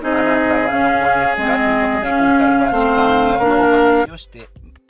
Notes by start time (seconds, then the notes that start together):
0.00 C4 D#4 G#4 D#5
0.67 C#4 F5
1.36 G#3 C4 D#5
2.01 C#4 F5
2.70 A3 C4 C5
3.38 A#3 D4 A#4